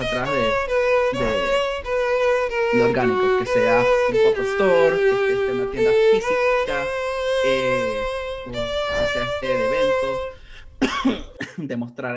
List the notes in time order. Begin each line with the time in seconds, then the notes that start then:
0.00 D#5
0.25 C#5
0.67 B4
1.13 C#5
1.84 B4
2.49 A#4
3.00 F#4
3.45 B4
4.11 A4
4.35 G4
5.76 A4
6.21 B4
6.65 C5
8.53 D5
9.42 C5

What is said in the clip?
atrás de, de lo orgánico, que sea un pop-up store, que esté, esté una tienda física, eh, o que sea este de evento, demostrar